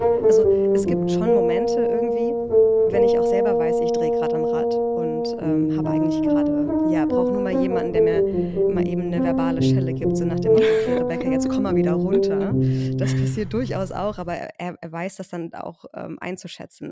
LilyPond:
\new Staff \with { instrumentName = "tuba" } { \time 4/4 \tempo 4 = 144 ais8 a8 g4 f4 ais4~ | ais2 a4 ais4~ | ais1~ | ais4 dis4 dis'4 d'4 |
dis'4 b4 c'8 ais8 a8 g8 | f8 g8 f4 c'4 c4 | f4 a4 b4 c'4 | f4 g4 c2 | }